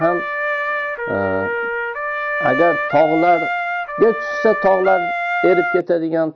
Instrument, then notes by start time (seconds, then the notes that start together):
trumpet
0.00 D5
0.97 A#4
1.94 D5
2.89 F5
3.87 D5
4.84 F5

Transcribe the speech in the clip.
ham agar tog'larga tushsa tog'lar erib ketadigan